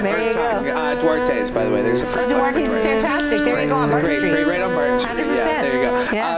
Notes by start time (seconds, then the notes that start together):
0.00 A#3
0.52 B3
1.51 B2
2.02 B3
2.57 A3
3.06 D4
3.54 D3
4.05 D4
4.54 B3
5.09 A#3
5.56 B3